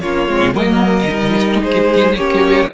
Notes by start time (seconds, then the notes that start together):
0.00 A#3 C#4 F4 C#5
0.27 G#3 C4
0.54 F#3 A#3 A#4 D#5
1.08 G3 D#4
1.62 G#3 G#4 C5
2.15 A#3 C#4 G4 C#5